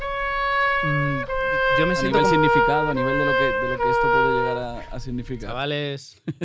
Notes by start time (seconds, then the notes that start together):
0.00 C#5
1.28 C5
2.11 A#4
2.95 C5
3.78 A#4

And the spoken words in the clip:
Mm, yo me a siento nivel como... significado, a nivel de lo que, de lo que esto puede llegar a, a significar. Chavales,